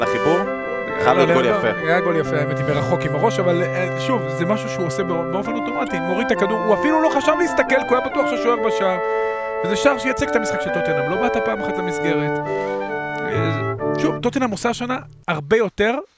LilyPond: <<
  \new Staff \with { instrumentName = "trumpet" } { \time 4/4 \tempo 4 = 135 d''4 e''2 d''4~ | d''4 e''2.~ | e''1~ | e''16 f''4 g''4 a''4.~ a''16~ |
a''4~ a''16 g''4 f''8 e''4~ e''16~ | e''2. fis''4 | g''2 fis''2 | e''8 fis''16 g''16 fis''4 e''4 d''4 | }
  \new Staff \with { instrumentName = "horn" } { \time 4/4 b'4 c''2. | b'4 c''2.~ | c''1~ | c''8. b'8 c''2~ c''8.~ |
c''16 f''4. e''8 d''4 cis''8.~ | cis''2. d''4~ | d''4 cis''4 a'2 | b'4 a'4. g'8 fis'4 | }
  \new Staff \with { instrumentName = "trombone" } { \time 4/4 g'2 a'2 | g'1~ | g'1~ | g'16 f'4 e'4 f'4. g'16~ |
g'16 f'8 e'8 d'8 e'8 f'8 g'8 a'8.~ | a'1 | b'4 e'4 d'2~ | d'2 cis'4 a4 | }
  \new Staff \with { instrumentName = "tuba" } { \time 4/4 g4 c'8 b8 a8 g8 f4 | g4 c2.~ | c2.~ c16 c'8.~ | c'16 d'4 c'4 f4 f'8 e'16~ |
e'16 d'8 c'8 b8 cis'8 d'4 a8.~ | a2. d'8 cis'8 | b4 a4 d'4 d4 | g4 a4 a,4 d4 | }
>>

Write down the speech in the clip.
לחיבור? חייב לא, להיות גול לא, יפה. היה גול יפה, האמת, היא מרחוק עם הראש, אבל אה, שוב, זה משהו שהוא עושה בא- באופן אוטומטי, מוריד את הכדור, הוא אפילו לא חשב להסתכל, כי הוא היה בטוח שהשוער בשער. וזה שער שייצג את המשחק של טוטנאם, לא באת פעם אחת למסגרת. אה, שוב, טוטנאם עושה השנה הרבה יותר